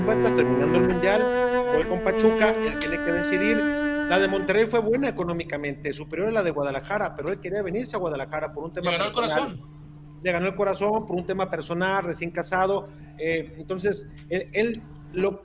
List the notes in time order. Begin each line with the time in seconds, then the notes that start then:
0.00 B2
0.92 B3
1.83 A3
2.72 D4
4.47 D3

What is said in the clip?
ofertas terminando el Mundial, voy con Pachuca, él tiene que decidir, la de Monterrey fue buena económicamente, superior a la de Guadalajara, pero él quería venirse a Guadalajara por un tema. Le ganó el corazón. Le ganó el corazón por un tema personal, recién casado. Eh, entonces, él, lo